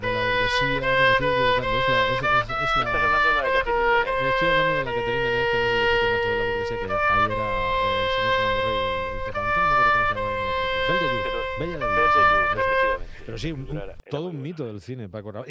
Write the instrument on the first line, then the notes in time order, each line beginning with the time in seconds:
oboe
0.02 B4
0.81 C5
1.21 B4
1.61 C5
2.22 D5
2.48 E5
2.85 D5
3.43 C5
3.65 A#4
4.05 C5
4.85 A#4
6.88 D5
7.29 C5
9.34 D5
10.15 C5
11.80 D5
12.56 C5